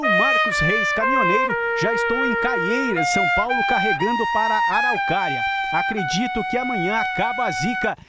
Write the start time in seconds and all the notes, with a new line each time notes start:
0.02 D#5
0.50 D5
1.00 C5
1.49 A#4
2.95 F5
3.48 G5
3.99 A#5
4.72 G#5
4.95 G5
5.96 F#5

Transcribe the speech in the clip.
o Marcos Reis, caminhoneiro, já estou em Caieiras, São Paulo, carregando para Araucária. Acredito que amanhã acaba a zica